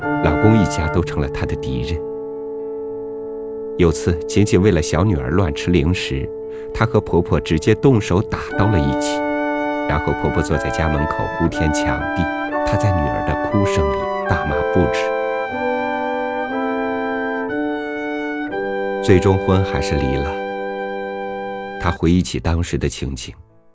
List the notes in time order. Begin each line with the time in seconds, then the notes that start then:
0.00 D3 D4 A4 F5
0.99 A3 C#4 E5
8.49 D4 F#5
10.48 C#4 E4 G5
10.97 A5
11.49 D4 F#5
11.98 E4 G5
12.50 F#4 D5 A5
13.50 G3 G4 B5
14.00 F#4
14.24 G5
14.49 A3 E4 C5
15.50 B3 D4 B4
16.48 C4 E4 A4
17.48 D4 F#5
18.48 G3 B4 G5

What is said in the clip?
老公一家都成了她的敌人。有次，仅仅为了小女儿乱吃零食。她和婆婆直接动手打到了一起，然后婆婆坐在家门口呼天抢地，她在女儿的哭声里大骂不止。最终婚还是离了。他回忆起当时的情景，